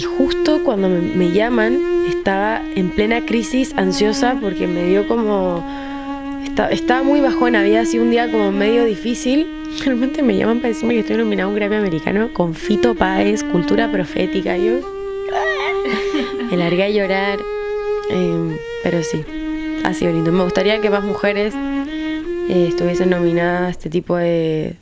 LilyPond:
\new Staff \with { instrumentName = "viola" } { \time 4/4 \tempo 4 = 81 f'4 dis'4 f'4 dis'4~ | dis'4 cis'4 dis'4 cis'4~ | cis'4 e'2 dis'8 cis'8 | dis'1~ |
dis'4 f'8 dis'8 d'4 dis'8 f'8 | g'2. gis'4~ | gis'4 ais'4 dis'4 gis'4~ | gis'4 cis'8 dis'8 f'2 | }